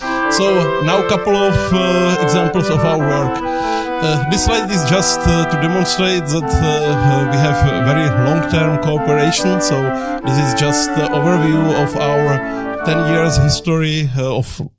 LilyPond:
<<
  \new Staff \with { instrumentName = "flute" } { \time 4/4 \tempo 4 = 141 c''2 d''2 | e''4 fis''4 d''4 e''8 fis''8 | g''4 fis''2 e''4~ | e''2. fis''4 |
g''4 f''4 e''4 d''4 | e''4 f''4 d''4 e''8 f''8 | g''4 fis''2 e''8 fis''16 g''16 | e''4.~ e''16 d''2~ d''16 | }
  \new Staff \with { instrumentName = "oboe" } { \time 4/4 g'4 c''2 b'4 | c''2 b'8 a'8 g'8 a'8 | b'2~ b'8 a'8 g'4~ | g'2. a'4 |
g'1~ | g'4 a'4 g'2 | a'2 b'4. g'8 | a'4. g'8 fis'2 | }
  \new Staff \with { instrumentName = "clarinet" } { \time 4/4 e'4 g'4 a'4 g'4~ | g'4 a'4 g'8 fis'8 e'4~ | e'2 dis'4 b4~ | b2. c'4 |
d'2 c'4 d'4~ | d'4 c'4 d'4 c'8 d'8 | e'4 d'2.~ | d'8 b8 cis'4 a2 | }
  \new Staff \with { instrumentName = "bassoon" } { \time 4/4 c8 d8 e4 f4 g4 | c4 d4 g4 c'4 | b8 a8 b4 b,4 e4~ | e2. a4 |
b2 c'2 | b4 a4 b4 c'4 | cis'4 d'8 cis'8 b8 a8 g8 e8 | a4 a,4 d2 | }
>>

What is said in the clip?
So now a couple of uh, examples of our work. Uh, this slide is just uh, to demonstrate that uh, uh, we have very long-term cooperation. So this is just the overview of our 10 years history uh, of